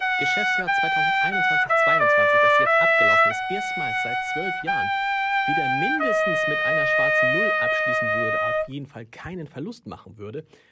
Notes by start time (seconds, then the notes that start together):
0.00 F#5
0.66 G5
1.32 F#5
1.68 E5
1.99 D5
2.65 E5
3.30 F#5
4.66 G5
5.99 D#5